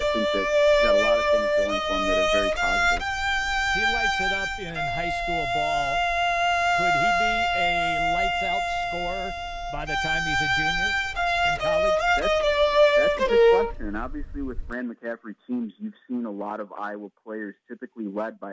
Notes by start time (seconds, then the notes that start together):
0.00 D5
1.69 D#5
2.56 F5
2.99 G5
4.75 F5
9.86 G5
11.15 F5
11.59 D#5
11.99 F5
12.21 D#5
12.42 D5
13.18 C5
13.28 A#4